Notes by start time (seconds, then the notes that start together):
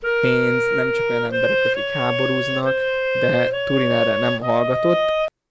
0.02 A#4
1.31 C5
1.75 C#5
2.64 C5
3.52 C#5
4.41 D#5